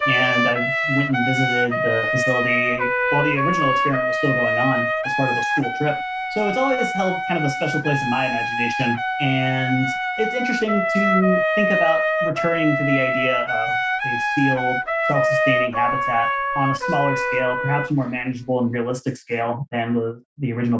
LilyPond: \new Staff \with { instrumentName = "trumpet" } { \time 4/4 \tempo 4 = 107 d''4 e''4 fis''4 dis''4~ | dis''4 b'4 cis''4 dis''4~ | dis''4 gis''4 fis''2~ | fis''2 gis''2 |
fis''2. e''4 | dis''2 e''2 | fis''4 gis''4 fis''8 e''8 dis''4 | cis''2 b'2 | }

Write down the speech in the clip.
And I went and visited the facility while the original experiment was still going on as part of a school trip. So it's always held kind of a special place in my imagination. And it's interesting to think about returning to the idea of a sealed, self sustaining habitat on a smaller scale, perhaps more manageable and realistic scale than with the original